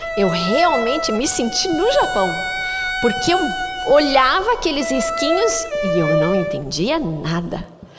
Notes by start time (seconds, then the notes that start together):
0.00 E5
1.21 F#5
4.79 E5
5.70 D5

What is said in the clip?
eu realmente me senti no Japão, porque eu olhava aqueles risquinhos e eu não entendia nada.